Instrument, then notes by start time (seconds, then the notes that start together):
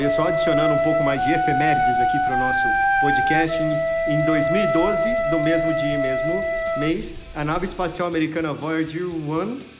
flute
0.00 E5
1.15 F#5
2.29 G5
3.47 E5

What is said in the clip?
E só adicionando um pouco mais de efemérides aqui para o nosso podcast. Em 2012, do mesmo dia e mesmo mês, a nave espacial americana Voyager 1